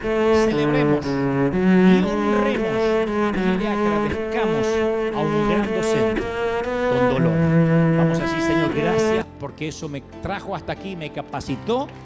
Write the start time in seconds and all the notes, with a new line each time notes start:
0.02 A3
0.51 D3
1.03 C#3
1.52 F#3
2.03 G#3
2.57 A3
3.07 G#3
3.35 F#3
3.58 G#3
4.12 A3
5.12 G#3
5.65 A3
6.18 A#3
6.64 B3
7.17 E3
8.19 E4
8.72 A3